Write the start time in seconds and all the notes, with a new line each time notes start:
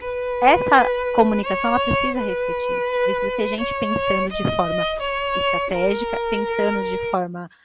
0.00 B4
1.43 C#5
2.14 B4
3.58 C#5
4.30 D#5
4.99 C#5
5.73 A#4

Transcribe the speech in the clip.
essa comunicação ela precisa refletir isso, precisa ter gente pensando de forma estratégica, pensando de forma